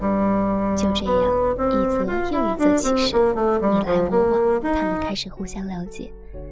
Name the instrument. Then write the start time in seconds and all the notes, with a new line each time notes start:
bassoon
0.00 G3
1.04 B3
1.57 C4
2.06 F4
2.32 E4
2.58 D4
2.83 C4
3.12 A#3
3.34 A3
3.61 G3
3.85 F3
4.10 A#3
4.62 D#4